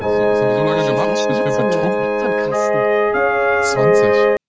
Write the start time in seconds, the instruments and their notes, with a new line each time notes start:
0.00 tuba G#3, trombone D#4, horn C5, trumpet G#5
2.51 trombone G#4, trumpet D#5
3.13 tuba C#4, horn C#5, trumpet F5
3.75 tuba G#3, horn C5, trumpet D#5